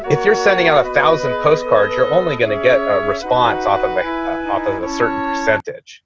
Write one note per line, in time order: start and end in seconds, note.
0.00 0.81 A#3
0.00 1.20 F#4
0.00 0.83 C#5
0.00 0.83 F#5
0.81 2.41 B3
0.81 1.60 B4
0.81 1.63 D#5
1.25 1.62 G#4
1.60 2.41 A4
1.60 2.41 B4
1.60 2.40 D#5
2.41 3.21 C#4
2.41 3.21 G#4
2.41 3.20 C#5
2.41 3.21 E5
3.20 4.03 D#4
3.20 4.01 F#4
3.20 4.80 B4
3.20 4.00 F#5
4.00 5.60 E4
4.00 4.43 E4
4.00 4.80 G#5
4.43 4.81 D#4
4.81 5.60 C#4
4.81 5.60 C#5
4.81 5.60 A5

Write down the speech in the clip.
if you're sending out a thousand postcards, you're only going to get a response off of a uh, off of a certain percentage.